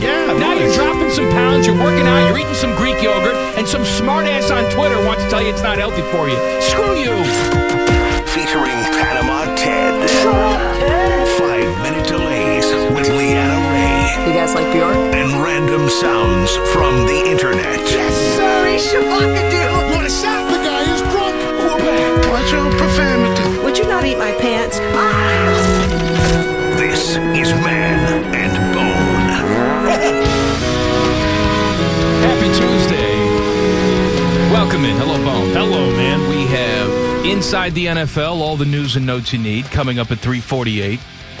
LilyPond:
<<
  \new Staff \with { instrumentName = "violin" } { \time 4/4 \tempo 4 = 51 c''4. d''8 dis''4 d''4~ | d''4 dis''4 f''4 g''4 | f''8 dis''8 cis''4 dis''4 f''4~ | f''4 cis''2 dis''4 |
f''4 fis''4 dis''4 cis''4 | dis''4 e''4 fis''4 gis''4 | fis''4 e''4 dis''4 cis''4 | b'2 ais'4 b'4 | }
  \new Staff \with { instrumentName = "violin" } { \time 4/4 g'4 a'8 b'8 c''4 b'4~ | b'4 c''4 ais'2 | c''4 ais'4. gis'4 ais'8 | c''4 ais'2 gis'4~ |
gis'4 fis'4. b'4 ais'8 | b'1~ | b'8 ais'8 gis'4 fis'8 b'8 gis'4~ | gis'2 fis'2 | }
  \new Staff \with { instrumentName = "viola" } { \time 4/4 e'4 f'4 g'2~ | g'2 f'4 dis'4 | c'4 f'4 dis'4 cis'4 | c'4 f'4 fis'4 dis'4 |
cis'2 dis'8 e'8 fis'4~ | fis'4 gis'4 fis'4 e'8 dis'8 | cis'4 b8 cis'8 dis'4 e'4 | dis'4 cis'2 b4 | }
  \new Staff \with { instrumentName = "cello" } { \time 4/4 c'4 f4 c'4 g4~ | g4 c'4 d'4 dis'4 | a4 ais4 c'4 cis'4 | a4 ais2 c'4 |
cis'4 ais4 b4 fis4 | b8 ais8 gis8 fis8 e8 dis8 e4 | fis4 gis8 ais8 b8 gis8 e8 fis8 | gis8 fis8 f8 cis8 fis4 dis4 | }
>>